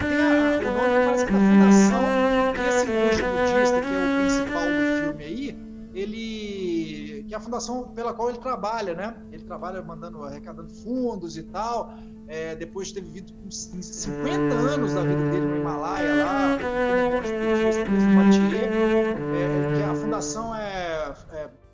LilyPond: \new Staff \with { instrumentName = "cello" } { \time 4/4 \tempo 4 = 94 d'4 b4 g4 c'4 | b8 a8 b4 cis'4 d'4 | a1~ | a1~ |
a1~ | a2 d2~ | d4 d'8 cis'8 b4 a4 | g4 a4 d2 | }